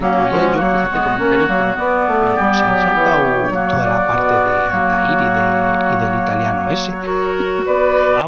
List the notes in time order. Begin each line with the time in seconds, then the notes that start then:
0.00 F#3 A#3 C#4 F#4
0.30 F3 G#3
0.56 F#3 A#3 F#4 C#5
0.91 G#3 B3
1.18 A#3 C#4
1.46 F#3 A#3
1.74 B3 D5
2.07 A3
2.35 G3 G4
2.66 F#3
2.93 E3 C#5
3.49 F#3 A#3 F#4
3.84 D5
4.11 B2 B3
4.69 F#3 A#3 C#5
7.03 F#4 A#4
7.65 B3 B4 D5